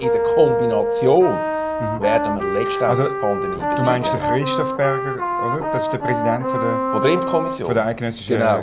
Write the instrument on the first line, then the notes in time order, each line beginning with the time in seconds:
trombone
0.00 A#3
1.20 D#4
2.02 D4
2.39 G4
3.60 D4
4.02 D#4
4.20 D4
4.39 C4
4.81 G4
5.18 F4
5.62 D#4
5.99 D4
6.40 C4